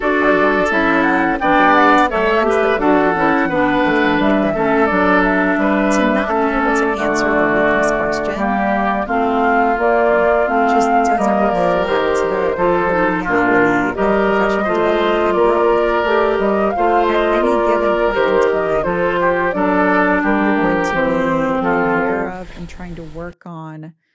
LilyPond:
<<
  \new Staff \with { instrumentName = "flute" } { \time 4/4 \tempo 4 = 86 d''4 e''8 fis''8 g''8 fis''8 e''4 | fis''2 e''4 d''8 e''8~ | e''4. d''2~ d''8~ | d''4 f''4 d''4 f''4 |
dis''8 d''8 c''2 ais'4 | dis''2 d''4. dis''8 | f''8 dis''8 d''4 c''8 dis''8 c''4 | d''4 ais'4 c''4 a'4 | }
  \new Staff \with { instrumentName = "oboe" } { \time 4/4 a'2 d''4 cis''8 b'8 | a'4 b'4. a'4. | b'4 a'4 fis'2 | g'4 f'2. |
ais'2 a'4 f'4 | ais'4 c''4 ais'2 | c''4 ais'2 a'8 g'8 | a'4 g'2 f'4 | }
  \new Staff \with { instrumentName = "clarinet" } { \time 4/4 fis'4 e'4 d'4 a'8 g'8 | fis'8 e'8 d'4. cis'8 d'4~ | d'4 cis'4 a2 | ais4 c'4 ais4 c'4 |
ais4 g'4 f'8 dis'8 d'4 | g'4 f'2 g'4 | f'2 g'4 f'4 | d'2 c'2 | }
  \new Staff \with { instrumentName = "bassoon" } { \time 4/4 d'4 cis'4 b4 a4 | d'8 cis'8 b8 a8 g8 a8 fis4 | g4 a4 d2 | g4 a4 ais4 a4 |
g8 f8 dis4 f4 ais,4 | g4 a4 ais4 a8 g8 | a4 ais4 dis4 f4 | fis4 g8 f8 e4 f4 | }
>>